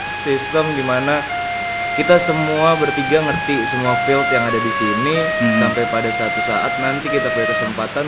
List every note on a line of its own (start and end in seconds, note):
0.00 1.28 G#5
1.28 2.55 F5
2.55 3.19 G5
3.19 3.83 G#5
3.84 4.47 F5
4.47 5.11 C#5
5.14 5.74 D#5
5.74 7.01 F5
7.05 7.68 D#5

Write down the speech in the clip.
sistem di mana kita semua bertiga ngerti semua field yang ada di sini Hmm. sampai pada satu saat nanti kita punya kesempatan